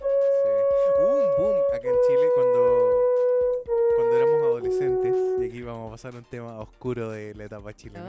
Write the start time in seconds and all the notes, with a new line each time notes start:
0.00 C#5
1.84 B4
3.67 A#4
4.59 F#4